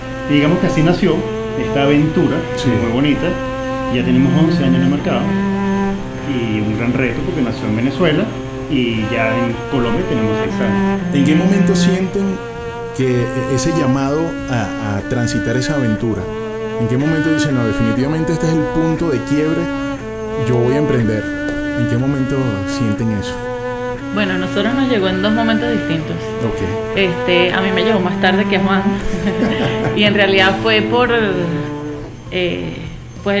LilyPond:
\new Staff \with { instrumentName = "cello" } { \time 4/4 \tempo 4 = 60 c'4 a4 b4 c'4 | f4 g4 c2~ | c4 c'8 ais8 a8 g8 f4 | ais4 c'4 cis'4 d'4 |
a4 d'8 cis'8 b4 cis'4 | a4 d'4 cis'4 b4 | cis'4 d'4 a4 b8 a8 | g4 a4 a,4 d4 | }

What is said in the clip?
Y digamos que así nació esta aventura, muy bonita. Ya tenemos 11 años en el mercado y un gran reto porque nació en Venezuela y ya en Colombia tenemos seis años. ¿En qué momento sienten que e-, ese llamado a, transitar esa aventura? ¿En qué momento dicen, no, definitivamente este es el punto de quiebre, yo voy a emprender? ¿En qué momento sienten eso? Bueno, a nosotros nos llegó en dos momentos distintos. Ok. Este, a mí me llegó más tarde que a Juan. y en realidad fue por eh, pues